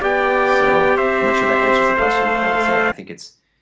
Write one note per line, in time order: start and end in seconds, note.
0.00 0.97 B3
0.00 1.96 G4
0.00 0.96 D5
0.00 0.97 G5
0.96 1.96 C4
0.96 2.92 C5
0.96 1.95 E5
1.96 2.92 A3
1.96 2.92 A4
1.96 2.92 F5